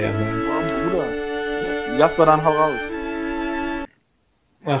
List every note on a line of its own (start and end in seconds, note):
0.00 0.98 C#4
0.00 0.95 E4
0.00 3.85 A4
0.00 0.97 E5
0.95 2.88 D4
0.95 2.92 D4
0.95 2.42 F#5
2.42 2.90 G5
2.88 3.85 C#4
2.88 3.85 E4
2.88 3.85 A5